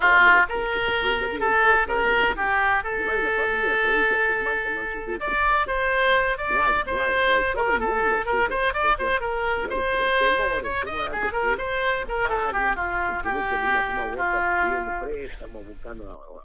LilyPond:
\new Staff \with { instrumentName = "oboe" } { \time 4/4 \tempo 4 = 127 f'4 ais'2 a'4 | ais'4 g'4 a'2~ | a'2. d''4 | c''4. d''4 c''4. |
ais'8 a'4 ais'8 c''8 d''8 c''8 ais'8~ | ais'8 c''2 cis''8 dis''8 gis'8 | ais'8 c''4 ais'8 a'8 g'8 f'4 | g'2 f'2 | }